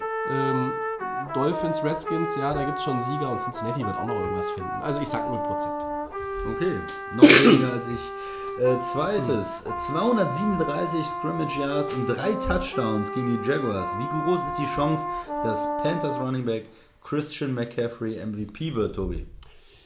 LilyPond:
\new Staff \with { instrumentName = "trombone" } { \time 4/4 \tempo 4 = 118 a'2 fis'8 e'8 dis'4 | gis'4 fis'2 e'8 fis'8 | gis'4 fis'8 e'8 d'2 | g'1~ |
g'4 f'4 e'4 f'4~ | f'2. g'4 | c'4 g'2 f'4~ | f'2 d'2 | }